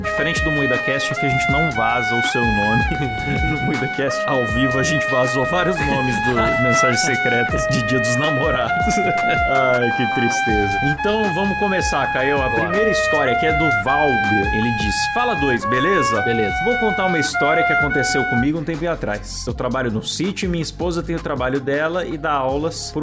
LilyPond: \new Staff \with { instrumentName = "trumpet" } { \time 4/4 \tempo 4 = 104 dis''2 f''4 fis''4 | gis''4 fis''2 dis''4~ | dis''2 gis''4 e''4 | fis''4 dis''2 f''4~ |
f''4 g''2 gis''4~ | gis''2 dis''4 f''4 | g''4 gis''2 cis''4 | fis''2 f''4 fis''4 | }